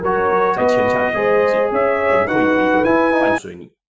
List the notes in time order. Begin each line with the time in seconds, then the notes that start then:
0.00 F#3 F#4 A#4 C#5
0.57 B3 B4 D#5
1.14 G#3 G#4 C5
1.71 C#4 C#5 E5
2.26 D#4 F#4 B4 F#5
2.84 E4 G#5
3.12 D#4